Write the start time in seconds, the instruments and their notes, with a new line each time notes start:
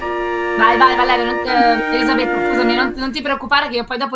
0.00 cello A#3, viola F4, trumpet D5 A#5
1.46 cello D#4, viola D#4, trumpet A#4 G5
2.18 cello D4, viola F4, trumpet F5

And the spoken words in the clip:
Vai, vai Valeria, non, eh, Elisabetta, scusami, non, non, ti preoccupare che io poi dopo